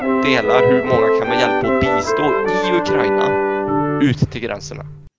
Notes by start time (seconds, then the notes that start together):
0.00 C4 G4 E5
0.21 A4
0.41 G#3 B3 B4
0.82 A3 C4 A4
1.23 B3 D4 G4 G5
1.63 C4 E5
1.83 B3 D4
2.03 A3 E4 A4 C5
2.26 G3
2.44 F#3 D4 D5
2.63 C5
2.86 G3 G4 B4
3.66 D3 A4
3.85 F#4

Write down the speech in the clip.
delar? Hur många kan man hjälpa och bistå i Ukraina ut till gränserna?